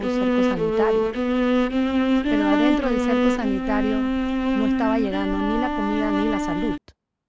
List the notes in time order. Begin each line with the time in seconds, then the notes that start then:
0.02 B3
0.57 A3
1.14 B3
1.70 C4
2.24 D4
2.81 B3
3.41 C4
5.10 D4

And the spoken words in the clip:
un cerco sanitario. Pero adentro del cerco sanitario no estaba llegando ni la comida ni la salud,